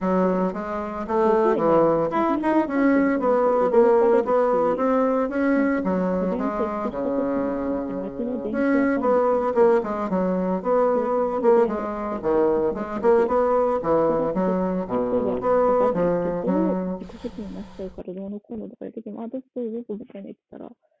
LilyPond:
\new Staff \with { instrumentName = "bassoon" } { \time 4/4 \tempo 4 = 113 fis4 gis4 a4 e4 | e'8 dis'8 cis'4 b4 ais4 | b4 c'4 cis'4 fis4 | gis4 cis2. |
cis'4 b4 ais8 gis8 fis4 | b4. ais8 gis4 dis4 | gis8 ais8 b4 e4 fis4 | b,4 b4 f4 fis4 | }